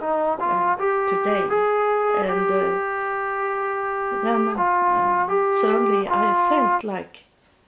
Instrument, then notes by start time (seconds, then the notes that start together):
trombone
0.00 D#4
0.40 F4
0.78 G4
1.49 G#4
2.28 G4
4.57 F4
5.28 G4
6.09 F4